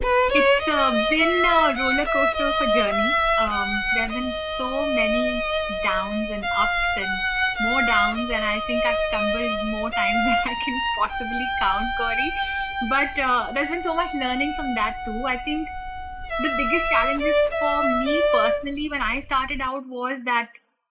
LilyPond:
\new Staff \with { instrumentName = "violin" } { \time 4/4 \tempo 4 = 103 b'8 cis''8 dis''4 e''4 fis''8 e''8 | dis''4 e''4 fis''4 dis''4~ | dis''2. f''4 | fis''4 f''4 dis''2~ |
dis''4 f''4 ais''4 g''4~ | g''2. fis''4~ | fis''1 | e''4. d''8 e''4 d''4 | }